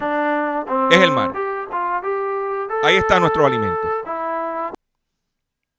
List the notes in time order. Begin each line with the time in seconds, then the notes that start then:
0.00 D4
0.67 C4
1.34 G4
1.72 F4
2.02 G4
2.69 A4
4.05 E4